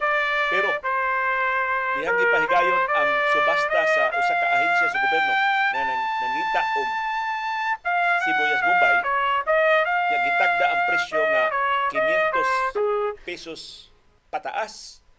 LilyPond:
\new Staff \with { instrumentName = "trumpet" } { \time 4/4 \tempo 4 = 146 d''2 c''2~ | c''4 ais'4 c''4 d''4~ | d''4 dis''4 f''2 | g''2 a''2~ |
a''2. f''4 | fis''4 f''4 cis''4 dis''4 | f''2. dis''4 | cis''4 dis''4 c''4 gis'4 | }